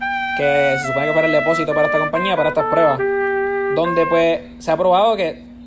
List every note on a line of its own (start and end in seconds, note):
0.00 0.41 G5
0.41 0.83 F#5
0.83 1.68 E5
1.70 2.13 D5
2.13 2.35 C5
2.35 2.56 B4
2.58 2.98 A4
2.98 3.83 G4
3.84 4.27 C5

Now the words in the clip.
que se supone que fuera el depósito para esta compañía, para estas pruebas, donde pues se ha probado que